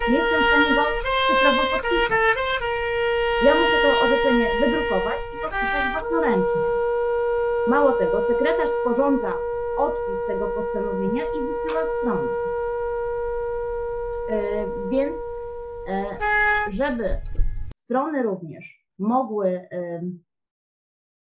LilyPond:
\new Staff \with { instrumentName = "oboe" } { \time 4/4 \tempo 4 = 115 ais'2 c''4. ais'8 | a'8 c''8 ais'2.~ | ais'2~ ais'8 g'4 ais'8~ | ais'1~ |
ais'1~ | ais'1~ | ais'1~ | ais'2. gis'4 | }